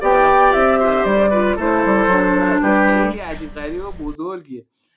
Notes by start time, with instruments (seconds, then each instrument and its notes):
0.00 bassoon B3, clarinet G4, oboe D5, flute G5
0.53 bassoon C4, flute E5
0.79 oboe C5
1.04 bassoon G3, flute D5
1.29 clarinet F4, oboe B4
1.56 bassoon A3, clarinet E4, oboe A4, flute C5
1.85 bassoon G3
2.07 bassoon F#3, clarinet D4
2.61 bassoon G3, oboe G4, flute B4